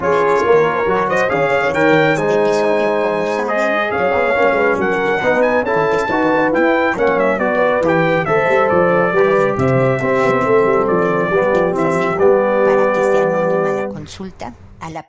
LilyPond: <<
  \new Staff \with { instrumentName = "trumpet" } { \time 4/4 \tempo 4 = 138 cis''2~ cis''8 dis''8 f''4 | g''4 gis''2. | dis''4 f''2 fis''4~ | fis''8 gis''8 a''2 g''4 |
fis''8 e''8 d''4 g''4 e''4 | d''2 e''2~ | e''4 d''2 e''4 | d''1 | }
  \new Staff \with { instrumentName = "horn" } { \time 4/4 gis'4 ais'4. c''8 cis''4~ | cis''4 c''2.~ | c''4 cis''4. b'8 ais'4 | b'4 a'4 b'2 |
cis''4 b'2 c''4~ | c''4 b'4 c''4 g'4 | a'2 g'2~ | g'1 | }
  \new Staff \with { instrumentName = "trombone" } { \time 4/4 f'2 fis'4 gis'4 | ais'4 dis'2. | gis'2 cis'2 | dis'4 e'4 fis'4 e'4 |
cis'4 fis'4 g'4 a'4~ | a'4 g'2 c'4~ | c'2 b4 c'4 | b1 | }
  \new Staff \with { instrumentName = "tuba" } { \time 4/4 cis'4 ais4 fis4 cis'4 | dis4 gis2.~ | gis4 cis'8 b8 ais8 gis8 fis4 | b4 cis'4 dis'4 e'4 |
ais4 b4 e4 a8 g8 | f4 g4 c4 c'8 b8 | a8 g8 f4 g8 f8 e8 f8 | g1 | }
>>